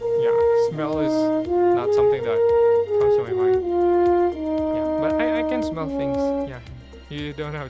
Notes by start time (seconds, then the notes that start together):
0.00 A#4
0.74 D#4
1.46 F4
1.81 G#4
2.18 A#4
2.87 G#4
3.27 F#4
3.61 F4
4.33 D#4
5.78 C#4